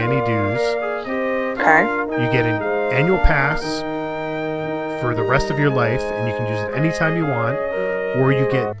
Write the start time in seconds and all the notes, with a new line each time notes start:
0.00 A#3 F4 D5 F5
0.54 A#4
0.81 G#4
1.04 C4 G4 C5 D#5
1.55 D4 F4 A#4 F5
2.06 D#4 G5
2.58 G#3 C5 F5
3.09 A#3 D4 A#4
3.61 D#3 D#4 G5
4.63 D#4
5.15 G3 A#5
5.66 G#3 C5 G#5
6.71 G#4 D#5
7.20 C#4 C#5 F5
7.49 D#5
7.71 F#3 A#4
8.25 G#3 G#4 C5
8.50 F#4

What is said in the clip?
any dues. Okay. You get an annual pass for the rest of your life, and you can use it anytime you want, or you get